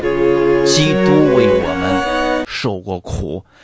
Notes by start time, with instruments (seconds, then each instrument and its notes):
0.00 cello C#3, viola F4, violin G#4 C#5
0.82 cello F#3, viola F#4, violin A#4
1.19 cello G#3, violin B4
1.63 cello A#3, viola C#4, violin C#5 F#5
2.03 cello B3, viola D#4